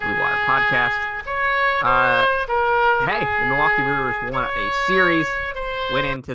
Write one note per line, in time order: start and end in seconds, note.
0.00 1.23 G#4
1.25 1.85 C#5
1.85 2.47 C5
2.48 3.09 A#4
3.09 4.32 G#4
4.32 5.54 C#5
5.54 6.16 C5